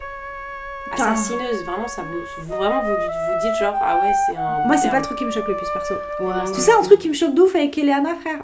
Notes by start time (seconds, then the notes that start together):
0.00 C#5
2.48 D#5
3.08 E5
3.71 G5
4.35 F#5
4.95 D5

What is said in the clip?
Assassineuse, vraiment, ça vous, vous vraiment vous, vous dites genre ah ouais c'est un. Moi, c'est pas le truc qui me choque le plus, perso. ouais, Tu ouais. sais, un truc qui me choque de ouf avec Eleana, frère?